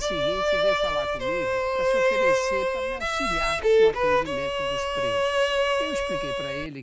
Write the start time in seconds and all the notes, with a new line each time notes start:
0.00 D5
1.19 C5
3.00 E5
3.63 A4
3.94 B4
4.25 C#5